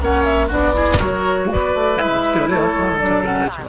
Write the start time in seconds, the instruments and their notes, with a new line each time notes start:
0.00 bassoon A#3, clarinet C#4, oboe C#5, flute F#5
0.24 flute E5
0.47 bassoon B3, clarinet D4, oboe F#4, flute D5
0.73 clarinet E4, oboe G#4
0.97 bassoon F#3, clarinet F#4, oboe A#4, flute C#5
1.51 bassoon B3, oboe B4, flute D5
1.74 bassoon A3
1.97 bassoon G#3, clarinet E4, flute E5
2.48 bassoon A3, oboe A4, flute C#5
2.74 bassoon G#3
2.98 bassoon F#3, clarinet D4, flute D5
3.23 clarinet C#4, flute F#5